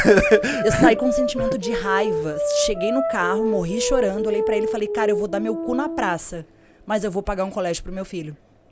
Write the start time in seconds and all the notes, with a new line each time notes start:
0.00 D5
0.46 E5
0.93 D5
1.34 C5
1.61 A#4
1.81 A4
2.30 D5
2.74 E5
3.19 A4
3.67 B4
4.11 A4
4.82 G#4
5.26 E4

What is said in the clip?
Eu saí com um sentimento de raiva. Cheguei no carro, morri chorando, olhei pra ele e falei, cara, eu vou dar meu cu na praça, mas eu vou pagar um colégio pro meu filho.